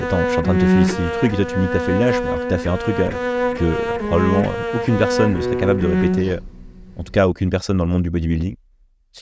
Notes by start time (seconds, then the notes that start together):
0.00 B3
0.43 F#3
0.90 A#3
1.30 B3
2.66 A#3
3.12 B3
3.56 A#3
3.99 G#3
4.45 A#3
4.88 B3
5.33 B2
5.80 F#3